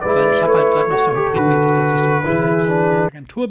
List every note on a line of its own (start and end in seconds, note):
0.00 0.44 G#3
0.00 0.89 E4
0.00 0.89 B4
0.00 0.44 D5
0.44 1.32 A3
0.44 1.35 C#5
0.89 1.11 F#4
0.89 2.24 A4
1.14 1.34 G4
1.34 2.24 D3
1.34 2.22 F#4
1.34 3.09 B4
2.24 3.09 E3
2.24 2.67 E4
2.24 3.09 G#4
2.67 3.09 D4